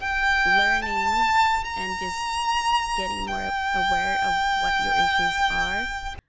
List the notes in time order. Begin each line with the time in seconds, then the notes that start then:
0.00 G5
0.82 A5
1.64 A#5
3.27 G5